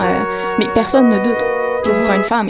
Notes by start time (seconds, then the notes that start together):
0.00 F#3 F#4 A#4 C#5
0.91 B3 B4 D#5
1.38 A#3
1.82 G#3 G#4 E5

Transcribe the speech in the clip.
euh, mais personne ne doute que ce Mhm. soit une femme.